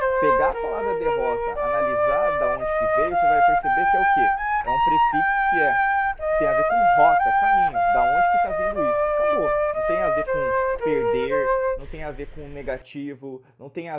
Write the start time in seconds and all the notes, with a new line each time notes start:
0.00 C5
0.53 A#4
1.55 D5
2.58 D#5
3.10 F5
3.62 G5
4.37 G#5
4.65 A#5
5.12 G5
6.18 D#5
6.69 F5
7.18 G5
7.73 F5
8.47 D#5
8.74 D5
9.73 D#5
10.26 C5
10.79 A#4
11.28 C5